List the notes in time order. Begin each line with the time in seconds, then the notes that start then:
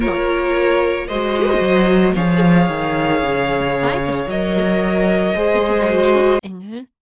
0.00 A#3 F4 A#4 C#5
1.07 G#3 F#4 C5 D#5
1.61 F#3
2.15 F3 G#4 C#5 F5
2.69 D#3
3.22 C#3
4.26 F#3 A#4 D#5
5.35 G#3 G#4 C5
5.90 F#4